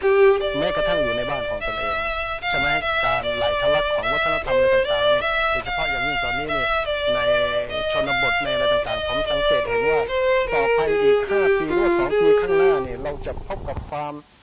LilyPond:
\new Staff \with { instrumentName = "violin" } { \time 4/4 \tempo 4 = 149 g'4 d''2. | e''2 f''4 e''4 | d''2 e''4 c''4 | d''4 e''4 f''2 |
e''4 d''2 dis''4 | f''4 d''4 dis''4 d''4 | ais'4 c''4 ais'4 gis'4 | g'4 f'4 gis'4 g'4 | }